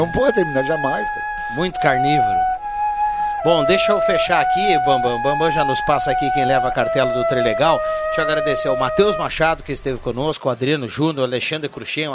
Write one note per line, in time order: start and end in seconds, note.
0.00 1.69 G#5
1.71 2.55 F#5
2.56 3.39 G#5
3.39 4.23 E5
4.23 5.07 F#5
5.07 5.90 G#5
5.90 6.74 F#5
6.76 7.61 E5
7.61 9.30 D#5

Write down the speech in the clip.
Não né? pode terminar jamais, cara. Muito carnívoro. Bom, deixa eu fechar aqui, Bambam. Bambam já nos passa aqui quem leva a cartela do Trilegal. Deixa eu agradecer ao Matheus Machado, que esteve conosco, o Adriano Júnior, Alexandre Cruxem, um